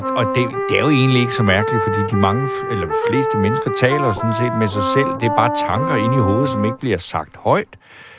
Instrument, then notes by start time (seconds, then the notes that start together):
trombone
0.00 C4
0.52 G4
1.57 A4
2.12 G4
2.89 A4
3.01 A#4
3.12 A4
3.65 G4
3.89 F4
4.18 E4
4.71 C4
5.19 D4
5.73 C4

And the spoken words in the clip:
og det, det er jo egentlig ikke så mærkeligt, fordi de mange, eller de fleste mennesker taler sådan set med sig selv. Det er bare tanker inde i hovedet, som ikke bliver sagt højt.